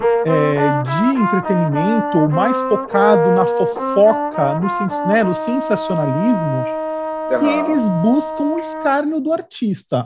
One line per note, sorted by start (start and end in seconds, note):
0.00 0.26 A#3
0.26 0.55 C4
0.56 0.85 D4
0.86 1.15 E4
1.15 1.43 F4
1.43 1.72 D#4
1.72 2.29 D4
2.30 2.88 C4
2.88 3.75 A#3
3.78 4.03 C4
4.03 4.32 D4
4.32 4.61 D#4
4.62 4.89 F4
4.89 5.17 D4
5.21 8.92 D#4